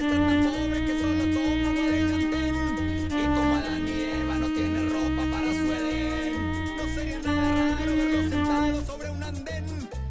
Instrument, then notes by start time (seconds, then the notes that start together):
viola
0.00 D4
0.51 D#4
3.10 D4
3.63 D#4
7.23 D4
7.79 D#4
8.31 D4